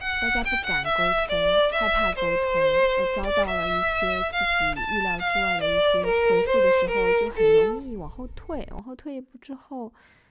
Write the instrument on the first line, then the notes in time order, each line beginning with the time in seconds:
violin
0.00 F#5
0.45 G5
0.63 F#5
0.84 E5
1.29 D5
1.71 E5
2.15 C5
3.24 D5
3.47 E5
4.32 F5
4.75 A5
5.19 F5
5.60 D5
6.03 A#4
6.46 C5
6.87 A#4
7.36 A4